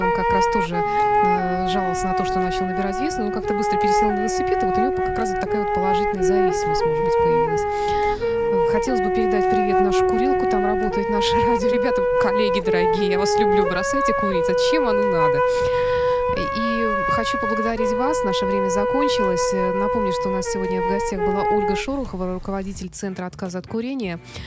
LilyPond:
\new Staff \with { instrumentName = "flute" } { \time 4/4 \tempo 4 = 88 ais'4 gis'4 fis'2~ | fis'4 gis'4 fis'2 | gis'4 fis'8 gis'8 ais'4 gis'4 | ais'4 fis'2. |
ais'4 b'4. a'8 gis'4 | cis''4 b'2. | cis''2 b'2~ | b'2 ais'4 gis'4 | }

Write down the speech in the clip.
он как раз тоже э, жаловался на то, что начал набирать вес, но он как-то быстро пересел на велосипед, и вот у него как раз вот такая вот положительная зависимость, может быть, появилась. Хотелось бы передать привет нашу курилку, там работает наше радио. Ребята, коллеги дорогие, я вас люблю, бросайте курить. Зачем оно надо? И хочу поблагодарить вас. Наше время закончилось. Напомню, что у нас сегодня в гостях была Ольга Шорохова, руководитель Центра отказа от курения.